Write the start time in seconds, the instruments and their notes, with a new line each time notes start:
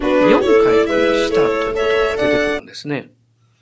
0.00 tuba B3, viola D4, clarinet F#4, violin B4
0.21 clarinet G#4
0.40 tuba A3, viola E4, clarinet A4, violin C#5
0.67 violin D5
0.86 tuba G#3, clarinet B4, violin E5
1.29 tuba A3, clarinet A4, violin C#5
1.74 viola A4, clarinet C#5, violin E5
2.16 tuba D4, clarinet D5, violin F#5